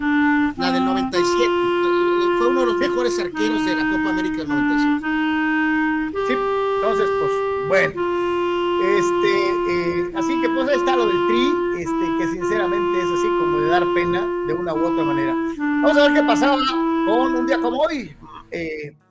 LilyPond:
\new Staff \with { instrumentName = "clarinet" } { \time 4/4 \tempo 4 = 108 d'4 c'4 f'2~ | f'2 dis'2 | d'4 dis'2 g'4~ | g'2~ g'16 f'4.~ f'16~ |
f'2~ f'16 e'4 f'8.~ | f'4~ f'16 e'4 f'4.~ f'16~ | f'2~ f'8 e'4. | d'2 e'2 | }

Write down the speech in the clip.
la del 97. Eh, fue uno de los mejores arqueros de la Copa América del 97. Sí, entonces, pues, bueno. Este, eh, así que pues ahí está lo del tri, este, que sinceramente es así como de dar pena de una u otra manera. Vamos a ver qué pasaba con un día como hoy, eh,